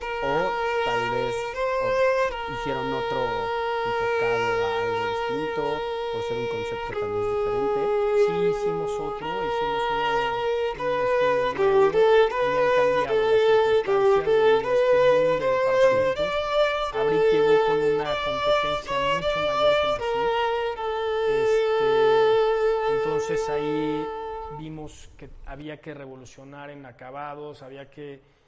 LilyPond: \new Staff \with { instrumentName = "violin" } { \time 4/4 \tempo 4 = 78 ais'2 c''4 ais'4~ | ais'1~ | ais'4 gis'2. | ais'2 b'4 g'8 a'8 |
b'4 a'4 g'8 a'8 b'4 | c''4 d''4 a'4. d''8~ | d''8 cis''8 d''4 ais'4 a'4~ | a'1 | }